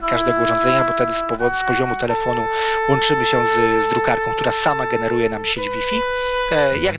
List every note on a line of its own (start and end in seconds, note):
0.00 1.38 E4
1.38 2.07 F#4
2.07 5.56 A4
5.56 6.95 B4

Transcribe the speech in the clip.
każdego urządzenia, bo wtedy z, powo- z poziomu telefonu łączymy się z, z drukarką, która sama generuje nam sieć Wi-Fi. E, jak